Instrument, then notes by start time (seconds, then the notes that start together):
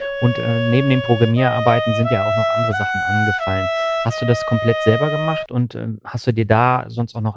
clarinet
0.00 C#5
1.36 D#5
2.04 E5
2.71 F#5
3.39 E5
4.08 D#5